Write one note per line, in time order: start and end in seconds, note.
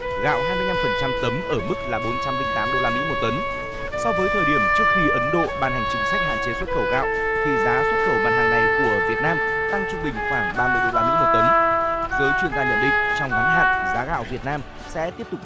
0.00 1.56 B4
1.58 3.91 C#5
3.91 5.47 D5
5.47 6.64 C#5
6.67 7.00 B4
7.00 10.12 A4
10.14 10.53 G#4
10.55 10.92 F#4
10.92 12.08 E4
12.09 12.48 F#4
12.51 13.29 G#4
13.29 14.06 F#4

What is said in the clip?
gạo 25% tấm ở mức là 408 đô la Mỹ một tấn. So với thời điểm trước khi Ấn Độ ban hành chính sách hạn chế xuất khẩu gạo thì giá xuất khẩu mặt hàng này của Việt Nam tăng trung bình khoảng 30 đô la Mỹ một tấn. Giới chuyên gia nhận định trong ngắn hạn giá gạo Việt Nam sẽ tiếp tục